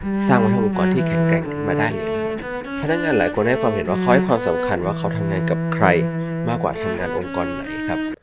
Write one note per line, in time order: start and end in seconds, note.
0.02 0.73 G3
0.73 0.95 F#3
0.95 1.43 E3
1.44 1.89 D3
1.89 2.37 A3
2.42 2.64 B3
2.64 2.86 C#4
2.86 3.34 D4
3.37 3.85 A3
3.86 4.29 F#3
4.29 4.77 B3
4.82 6.73 E3
6.73 6.97 A3
6.98 7.22 B3
7.22 7.65 C#4
7.65 8.13 D#4